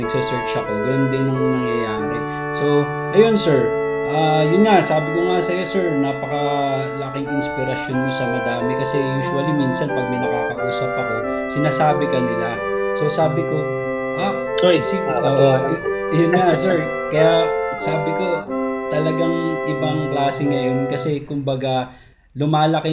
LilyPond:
<<
  \new Staff \with { instrumentName = "trumpet" } { \time 4/4 \tempo 4 = 91 cis''4 b'4 cis''4 d''4~ | d''4 e''2.~ | e''2. fis''4 | g''4 a''2 g''4 |
f''4 e''4 d''2 | e''2. d''4~ | d''4 e''4 f''2 | e''1 | }
  \new Staff \with { instrumentName = "horn" } { \time 4/4 a'4 b'4 a'2~ | a'1~ | a'1 | c''2. b'8 c''8 |
d''4. c''4. b'4 | c''1 | b'4 c''2 b'4 | g'1 | }
  \new Staff \with { instrumentName = "trombone" } { \time 4/4 e'2. fis'4~ | fis'4 cis'2.~ | cis'2. d'4 | e'2 f'8 e'8 d'4 |
g'2 a'4 g'4~ | g'2 a'2 | g'2 a'4 d'4 | c'2. b4 | }
  \new Staff \with { instrumentName = "tuba" } { \time 4/4 a4 gis4 a4 d4~ | d4 a2.~ | a2. d'4 | c'8 ais8 a8 g8 f4 g8 a8 |
b4 c'4 f4 g4 | c4 c'8 b8 a8 g8 f4 | g4 c'8 b8 a4 g4 | c'2 c2 | }
>>